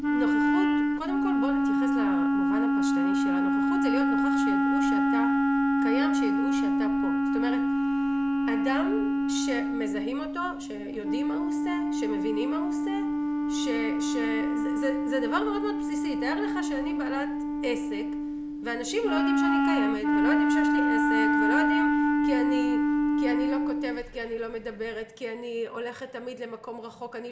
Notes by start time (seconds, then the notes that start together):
0.00 D4
1.03 C#4
11.00 D4
19.02 C#4
20.00 D4